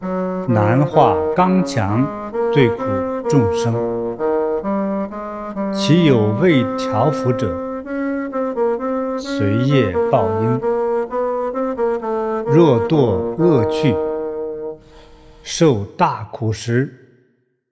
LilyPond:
\new Staff \with { instrumentName = "bassoon" } { \time 4/4 \tempo 4 = 130 fis4 f4 dis4 cis4 | gis4 ais4 c'4 ais4 | ais,4 dis4 g4 gis4 | g2 c'2~ |
c'4 cis'4 c'8 ais8 c'4 | cis'4 c'8 ais8 a4 ais4 | b4 c'8 ais8 a4 ais4 | ais,4 dis2. | }